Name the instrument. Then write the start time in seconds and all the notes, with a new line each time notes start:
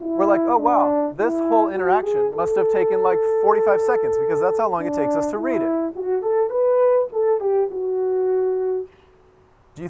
horn
0.00 E4
0.56 D4
1.19 E4
1.73 F#4
2.02 G#4
2.32 A4
4.78 D4
5.35 E4
5.95 F#4
6.22 A4
6.50 B4
7.12 A4
7.40 G4
7.71 F#4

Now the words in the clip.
we're like, oh wow, this whole interaction must have taken like 45 seconds because that's how long it takes us to read it. Do you